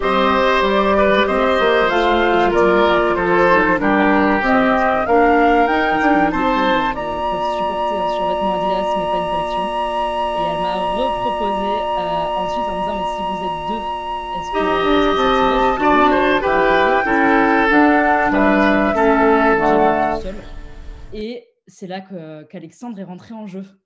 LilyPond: <<
  \new Staff \with { instrumentName = "flute" } { \time 4/4 \tempo 4 = 95 dis''4 d''4 dis''4 f''4 | d''4 c''4 ais'4 dis''4 | f''4 g''4 a''4 ais''4~ | ais''1~ |
ais''1~ | ais''1 | a''2 g''2 | fis''4 e''2 fis''4 | }
  \new Staff \with { instrumentName = "oboe" } { \time 4/4 c''4. b'8 c''2 | ais'4 a'4 g'2 | ais'2 c''4 d''4~ | d''1~ |
d''1~ | d''2. dis''4~ | dis''4 d''8 c''8 b'4 a'4~ | a'4 b'4 a'2 | }
  \new Staff \with { instrumentName = "clarinet" } { \time 4/4 g'2. f'4~ | f'4. dis'8 d'4 c'4 | d'4 dis'2 f'4~ | f'1~ |
f'1~ | f'2. g'4~ | g'4 fis'4 g'4 e'4 | d'2 cis'4 a4 | }
  \new Staff \with { instrumentName = "bassoon" } { \time 4/4 c'4 g4 c'8 ais8 a4 | ais4 f4 g4 c'4 | ais4 dis'8 d'8 c'4 ais4~ | ais1~ |
ais1~ | ais2. dis'8 d'8 | c'4 d'4 e'4 cis'4 | d'4 g4 a4 d4 | }
>>